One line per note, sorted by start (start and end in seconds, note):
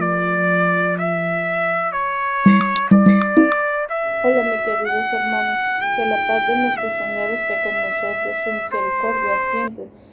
0.00 0.97 D5
0.98 1.92 E5
1.92 2.89 C#5
2.90 3.87 D5
3.89 4.85 E5
4.85 5.81 F#5
5.81 6.77 G5
6.77 8.70 E5
8.71 9.68 C5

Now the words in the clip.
Hola mis queridos hermanos, que la paz de nuestro Señor esté con nosotros, su misericordia siempre